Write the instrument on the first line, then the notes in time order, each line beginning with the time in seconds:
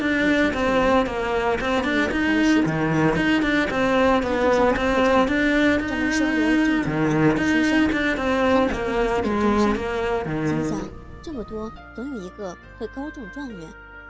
cello
0.00 D4
0.53 C4
1.06 A#3
1.60 C4
1.84 D4
2.11 D#4
2.65 D#3
3.16 D#4
3.42 D4
3.70 C4
4.22 B3
4.76 C4
5.28 D4
5.79 D#4
6.85 D#3
7.37 D#4
7.92 D4
8.17 C4
8.71 A#3
9.23 G#3
9.75 A#3
10.25 D#3